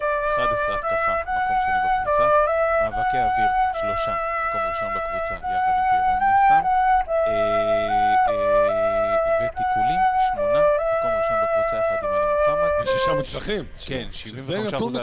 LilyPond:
\new Staff \with { instrumentName = "flute" } { \time 4/4 \tempo 4 = 145 d''2 e''4 fis''4~ | fis''4 d''4 e''4 fis''4~ | fis''4 e''2.~ | e''4 fis''2 g''4 |
fis''4 e''2 fis''4 | d''4 e''2 fis''4~ | fis''4 d''4 e''2~ | e''4 d''2 c''4 | }